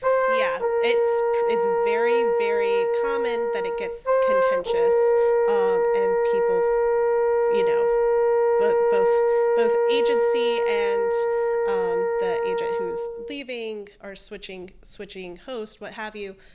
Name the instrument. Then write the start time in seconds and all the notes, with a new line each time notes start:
horn
0.02 C5
0.60 A#4
4.05 C5
4.66 A#4